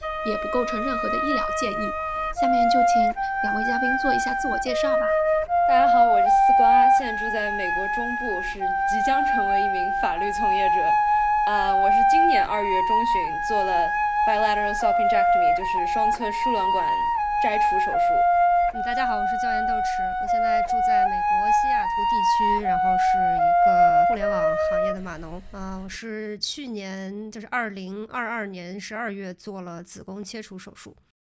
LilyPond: \new Staff \with { instrumentName = "flute" } { \time 4/4 \tempo 4 = 77 dis''2. f''4 | g''2 dis''4 f''4 | g''4 gis''2 g''4~ | g''4 gis''2 g''4 |
ais''4 gis''2 f''4 | ais''16 gis''8 ais''4~ ais''16 gis''4 f''4 | fis''2 f''8 fis''8 gis''4 | ais''4 fis''4 f''4 dis''4 | }